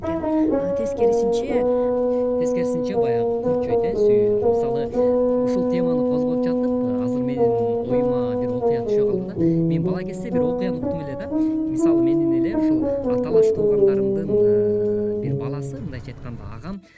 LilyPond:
\new Staff \with { instrumentName = "tuba" } { \time 4/4 \tempo 4 = 122 e'8 dis'8 cis'4 ais4 b4~ | b2 ais4 b8 ais8 | gis4 ais4 b2~ | b2. ais4 |
b4. ais8 gis8 fis8 e4 | fis4 b4 cis'4 dis'4 | e'4. dis'8 cis'8 b8 a8 gis8 | g4 gis2 cis4 | }